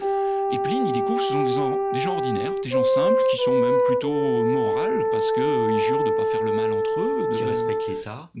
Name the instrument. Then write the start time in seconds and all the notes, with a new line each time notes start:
horn
0.00 G4
2.70 C5
3.38 B4
4.02 A4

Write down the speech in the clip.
Et Pline, il découvre que ce sont des, des, gens ordinaires, des gens simples, qui sont même plutôt morales, parce que euh, ils jurent de pas faire le mal entre eux. De, qui respectent l'État.